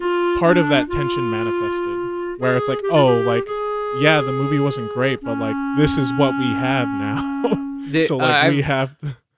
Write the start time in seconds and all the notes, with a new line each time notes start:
0.00 F4
0.44 D4
0.87 F4
2.39 G#4
2.82 G4
2.94 F4
3.05 G4
3.45 G#4
5.21 C#4